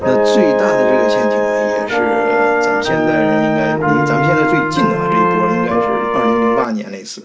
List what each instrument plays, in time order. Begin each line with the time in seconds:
0.00 tuba G#3, trombone D#4, horn C5, trumpet G#5
1.88 tuba A#3, trombone D4, horn A#4, trumpet F5
2.84 tuba D#3, trombone D#4, trumpet G5
3.80 tuba D3, trombone F4, trumpet F5
4.29 tuba D#3
4.73 tuba F3, horn A4, trumpet C5
5.69 tuba A#3, horn A#4, trumpet D5